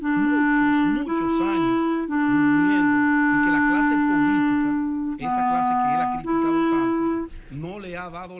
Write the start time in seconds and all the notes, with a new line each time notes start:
0.00 D4
1.05 E4
2.07 D4
5.18 B3
6.23 E4